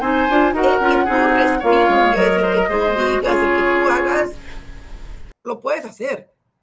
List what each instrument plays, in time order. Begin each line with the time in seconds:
0.00 bassoon C4, clarinet D#4, oboe C5, flute G#5
0.30 bassoon D4, clarinet F4
0.52 bassoon D#4, clarinet F#4, oboe A#4, flute F#5
0.79 bassoon C#4, clarinet F4
1.04 bassoon C4, clarinet D#4, oboe G#4
1.59 bassoon A#3, clarinet F4, oboe C#5, flute F5
1.88 bassoon G#3
2.14 bassoon F#3, clarinet A#4, flute D#5
2.42 oboe C5
2.56 oboe A#4
2.68 bassoon G#3, clarinet G#4, oboe C5
2.95 clarinet F#4
3.21 bassoon C#3, clarinet F4, oboe G#4, flute C#5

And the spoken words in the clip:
el que tú respingues, el que tú digas, el que tú hagas, lo puedes hacer.